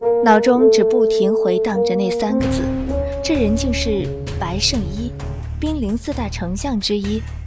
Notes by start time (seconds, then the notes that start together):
0.01 A#3
0.57 A3
1.73 A#3
2.28 C4
2.87 C#4
3.99 C#3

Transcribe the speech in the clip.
脑中只不停回荡着那三个字：这人竟是白圣依。兵临四大丞相之一，